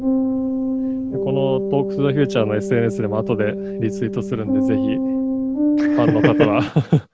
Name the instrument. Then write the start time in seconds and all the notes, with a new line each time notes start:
tuba
0.00 C4
1.11 G3
4.45 C4
5.55 D4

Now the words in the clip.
でこのトークス・ザ・フューチャーの SNS でも後でリツイートするんで、ぜひ、ファンの方は